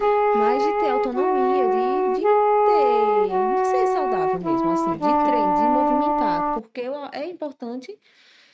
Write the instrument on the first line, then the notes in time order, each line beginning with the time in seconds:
saxophone
0.00 G#4
1.12 F#4
2.20 G#4
3.27 F#4
4.41 E4
4.97 D4